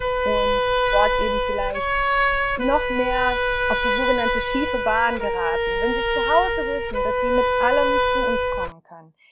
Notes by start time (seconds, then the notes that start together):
0.00 B4
1.73 C#5
2.59 B4
5.19 A#4
6.93 B4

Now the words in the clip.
und dort eben vielleicht noch mehr auf die sogenannte schiefe Bahn geraten. Wenn sie zu Hause wissen, dass sie mit allem zu uns kommen können,